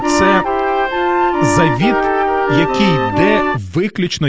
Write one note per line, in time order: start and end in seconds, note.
0.00 0.44 D4
0.00 0.43 F4
0.00 0.44 D5
0.00 0.44 A#5
0.43 0.88 E4
0.43 0.88 G4
0.43 1.32 C5
0.43 0.88 G5
0.90 1.79 F4
0.90 1.33 F4
0.90 1.34 A5
1.32 1.77 D4
1.32 1.76 D5
1.32 1.78 A#5
1.79 2.46 D#4
1.79 3.10 G4
1.79 2.02 A#4
1.79 2.46 G5
2.02 2.24 A4
2.26 2.67 A#4
2.46 2.67 D4
2.46 3.57 A5
2.67 3.10 C4
2.67 3.12 D#5
3.10 3.54 D4
3.10 3.55 F#4
3.10 3.57 D5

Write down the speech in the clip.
це завіт який йде виключно